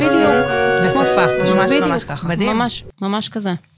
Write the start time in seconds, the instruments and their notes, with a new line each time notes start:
0.00 double bass C#4, horn G#4, clarinet C#5 F5
0.27 double bass B3
0.46 double bass A#3, horn F#4, clarinet F#5
0.95 double bass B3, clarinet D#5
1.17 clarinet B4
1.38 double bass F#3, clarinet C#5
1.67 clarinet A#4